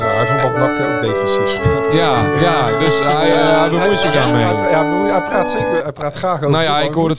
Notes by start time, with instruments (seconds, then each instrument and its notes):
0.00 tuba C#4, trombone A4, trumpet E5, horn E5
0.53 tuba D4, horn D5, trumpet F#5
0.81 horn C#5
1.04 tuba G3, trombone G4, horn B4, trumpet E5
1.57 tuba A3, trombone C#4, horn A4
2.12 tuba D3, trombone F#4, trumpet D5
2.66 tuba A3, trombone C#4, trumpet E5
3.18 trombone D4, tuba D4, trumpet F#5
3.73 tuba C#4, trombone E4, trumpet G5
4.23 tuba D4, trombone D4, trumpet F#5
5.30 tuba B3, horn B4, trumpet G#5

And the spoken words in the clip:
Ja, hij vond dat NAC ook defensief speelde. Ja, ja, dus hij, eh, hij bemoeit zich daarmee. Hij, ja, bemoeit- hij praat zeker, hij praat graag over Nou ja, ik hoorde het